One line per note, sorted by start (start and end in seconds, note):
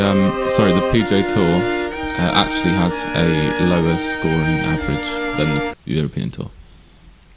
0.00 0.97 C4
0.00 0.95 G4
0.00 0.96 C5
0.00 0.95 D#5
0.95 1.92 D4
0.95 1.90 F4
0.95 5.72 A#4
0.95 1.90 F5
1.90 2.88 D#4
1.90 2.87 D#4
1.90 2.85 G5
2.87 3.83 A#3
2.87 3.82 D4
2.87 3.83 G#5
3.83 4.76 D#4
3.83 4.80 D#4
3.83 4.78 G5
4.76 5.74 A#3
4.76 5.72 D4
4.76 5.73 F5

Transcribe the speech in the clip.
Um, sorry, the PGA Tour uh, actually has a lower scoring average than the European Tour.